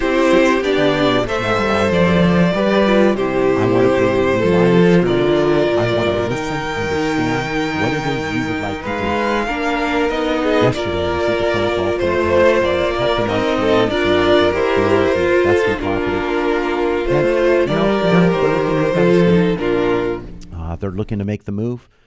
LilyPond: <<
  \new Staff \with { instrumentName = "violin" } { \time 4/4 \tempo 4 = 95 c''4 d''4 e''4 d''4~ | d''4 c''2. | d''2 g''2~ | g''2 f''2 |
dis''4 d''2 c''4 | d''4 dis''4 d''4 c''4~ | c''4 ais'2 c''4 | d''4 c''2 ais'4 | }
  \new Staff \with { instrumentName = "violin" } { \time 4/4 g'2 c''2 | b'4 g'2 a'4 | ais'1~ | ais'2 b'4 ais'4~ |
ais'8 gis'8 ais'2 c''4~ | c''8 ais'4 a'8 ais'2~ | ais'8 a'8 f'2. | ais'2 a'4 f'4 | }
  \new Staff \with { instrumentName = "viola" } { \time 4/4 e'4 d'4 a'2 | g'8 f'8 e'2 f'4~ | f'2 dis'2~ | dis'2. d'4 |
dis'4 f'2.~ | f'4 dis'4 f'4 g'4 | f'8. dis'16 d'2 f'4 | g'2 f'8 dis'8 d'4 | }
  \new Staff \with { instrumentName = "cello" } { \time 4/4 c'4 b4 a8 g8 f4 | g4 c2 f4 | d4 ais,4 dis2~ | dis2 gis4 ais4 |
b4 ais2 a4 | ais4 c'4 d'4 e'4 | f'4 ais2 a4 | g8 f8 dis4 f4 ais,4 | }
>>